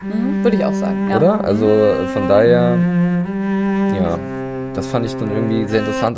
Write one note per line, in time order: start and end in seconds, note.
0.01 1.64 G3
1.64 2.45 C4
2.45 3.24 F3
3.24 4.05 G3
4.09 5.69 C3
5.69 6.08 C4